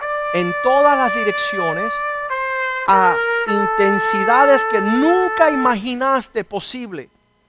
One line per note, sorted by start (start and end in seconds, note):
0.00 2.30 D5
2.30 2.87 C5
2.92 3.46 A#4
3.46 5.77 A4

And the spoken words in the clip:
en todas las direcciones, a intensidades que nunca imaginaste posible,